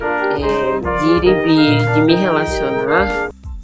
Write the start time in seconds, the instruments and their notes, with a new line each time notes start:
0.00 tuba A#3, trombone D4, horn F4, trumpet A#4
0.19 horn G4
0.39 tuba G#3, trombone D#4, horn G#4, trumpet C5
0.60 tuba G3, horn C5
0.80 tuba F3, trombone F4, horn A#4, trumpet D5
1.04 horn G#4
1.23 tuba D#3, trombone A#3, horn G4, trumpet D#5
1.44 trombone D#4
1.53 horn G#4, trumpet F5
1.66 tuba A#2, horn A#4
1.86 trombone D4
2.07 tuba D#3, trombone D#4, trumpet G5
2.29 tuba F3, horn G#4
2.46 tuba G3, horn A#4
2.70 tuba G#3
2.87 tuba A#3, trombone D4, trumpet F5
3.11 horn G#4